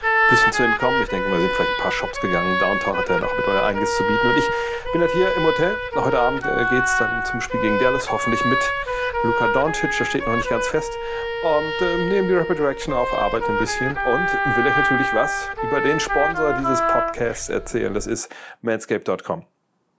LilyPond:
\new Staff \with { instrumentName = "oboe" } { \time 4/4 \tempo 4 = 112 a'4 gis'8 ais'8 b'2 | cis''4. b'16 ais'16 b'4 ais'4~ | ais'4 b'2 ais'4 | fis'2 b'4 cis''4~ |
cis''8 b'8 ais'4 gis'4 cis''8 b'8 | ais'1 | c''4 ais'8 gis'8 g'2~ | g'4 a'4 g'8 f'8 e'4 | }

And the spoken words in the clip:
bisschen zu entkommen. Ich denke mal, sind vielleicht ein paar Shops gegangen. Downtown hat er doch mit euer einiges zu bieten. Und ich bin halt hier im Hotel. Heute Abend äh, geht's dann zum Spiel gegen Dallas, hoffentlich mit Luka Doncic. Das steht noch nicht ganz fest. Und ähm, nehmen die Rapid Reaction auf, arbeite ein bisschen und will euch natürlich was über den Sponsor dieses Podcasts erzählen. Das ist manscape.com.